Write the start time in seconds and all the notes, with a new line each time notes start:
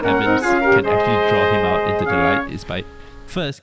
0.00 A#3 C#4 A#4 F#5
0.23 C4 D#4
0.41 C#4 F4 G#4 F5
0.60 G4 A#4
0.82 G#3 G#4 C5 D#5
2.04 C#4 C#5 F5